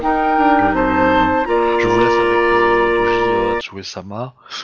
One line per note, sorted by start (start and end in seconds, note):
0.00 1.44 D#4
0.00 0.37 D#4
0.00 0.75 A#4
0.00 0.74 G5
0.37 0.73 D4
0.73 1.45 C4
0.73 1.47 C5
0.73 1.45 A5
1.44 3.61 A#3
1.44 3.61 F4
1.44 3.61 D5
1.44 3.61 A#5